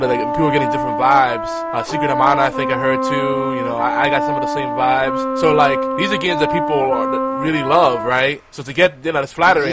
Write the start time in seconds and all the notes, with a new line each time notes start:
0.00 D4
1.24 E4
1.91 D4
2.51 C4
3.75 D4
5.03 C4
6.26 D4
6.88 C4
7.51 E4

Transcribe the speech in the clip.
That like, people were getting different vibes. Uh, Secret of Mana, I think I heard too. You know, I, I got some of the same vibes. So like these are games that people are, that really love, right? So to get you know, that's flattering.